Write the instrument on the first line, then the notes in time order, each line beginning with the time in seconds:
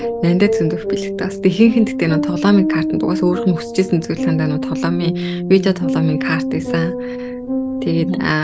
tuba
0.00 A#3
0.44 A3
0.82 G3
1.65 C4
2.08 D4
2.49 D#4
3.33 A#3
4.17 C4
4.99 F3
5.80 C4
6.64 B3
7.47 C4